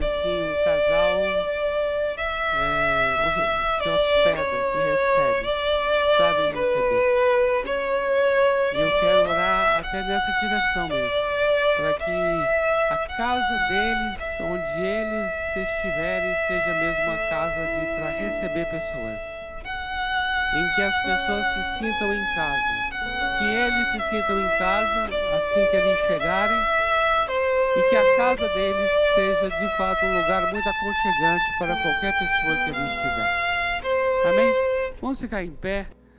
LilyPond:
\new Staff \with { instrumentName = "violin" } { \time 4/4 \tempo 4 = 55 d''2 e''4. d''8 | cis''4 d''4 b'4 cis''4 | d''8 e''8 fis''4 d''4 e''4 | fis''4 e''2.~ |
e''2 fis''2 | gis''4 fis''4 e''4 d''4 | e''4 c''4 d''4 e''4 | a''4 g''4 f''4 c''4 | }